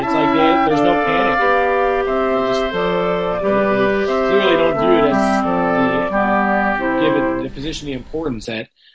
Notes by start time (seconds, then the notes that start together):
0.00 C#4 E4 E5 A5
0.37 G5
0.69 D4 A4 D5 F5
1.04 C4
1.38 B3 G4
2.05 C4 C5 E5
2.70 F3 A4 D5
3.40 G3 G4 B4
4.06 C4 C5 E5
4.42 B3
4.73 A3 C4 E4
5.09 G3 G4
5.41 F3 A4 D5
6.09 G3 B3 G4
6.75 C3 E4 C5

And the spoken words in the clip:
It's like they, there's no panic in them. Uh, they're just, uh, they, they clearly don't view it as the, uh, give it the position, the importance that,